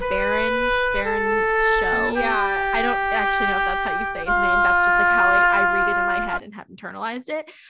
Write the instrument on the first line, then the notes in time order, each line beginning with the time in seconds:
oboe
0.00 B4
1.04 A4
2.15 G4
4.25 F4